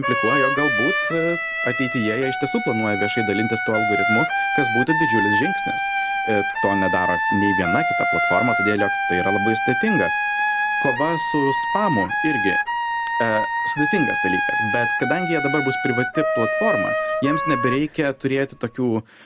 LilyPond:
\new Staff \with { instrumentName = "trumpet" } { \time 4/4 \tempo 4 = 108 cis''4 d''4 e''2 | fis''2~ fis''8. f''4 g''16~ | g''8. a''4 g''2 a''16~ | a''4.~ a''16 f''2 g''16~ |
g''4.~ g''16 gis''2 ais''16~ | ais''4.~ ais''16 gis''4 ais''4~ ais''16~ | ais''8. gis''2~ gis''16 fis''4~ | fis''4 dis''2 cis''4 | }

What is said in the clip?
implikuoja jog galbūt e, ateityje jie iš tiesų planuoja viešai dalintis tuo algoritmu kas būtų didžiulis žingsnis. E, to nedaro nei viena kita platforma todėl jog tai yra labai sudėtinga. Kova su spamu irgi e, sudėtingas dalykas, bet kadangi jie dabar bus privati platforma, jiems nebereikia turėti tokių